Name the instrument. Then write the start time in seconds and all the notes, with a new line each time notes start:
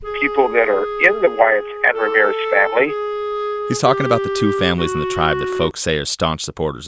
clarinet
0.02 G#4
1.91 A4
2.86 G#4
3.82 G4
4.75 F#4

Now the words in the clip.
people that are in the Wyatt and Ramirez family He's talking about the two families in the tribe that folks say are staunch supporters